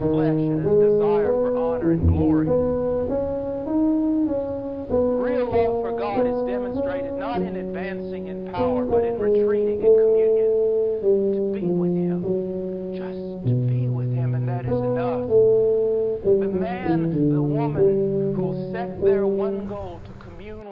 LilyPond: \new Staff \with { instrumentName = "tuba" } { \time 4/4 \tempo 4 = 98 dis4 gis4 b4 e16 e,16 dis8 | b4 cis'4 dis'4 cis'4 | b4 ais4 b4 cis'4 | fis2 b8 ais8 gis4 |
a2 g4 f4 | fis2 b,2 | b4 a4. g8 fis8 e8 | d4 g4 fis4 g4 | }